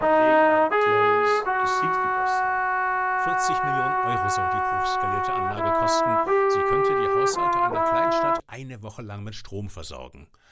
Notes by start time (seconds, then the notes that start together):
0.01 D#4
0.70 G#4
1.45 F#4
5.56 E4
6.27 G4
7.34 F4
7.72 E4